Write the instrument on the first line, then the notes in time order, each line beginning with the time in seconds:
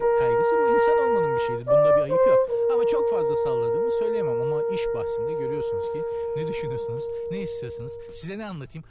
horn
0.00 A#4
1.66 D5
2.09 C5
2.48 A#4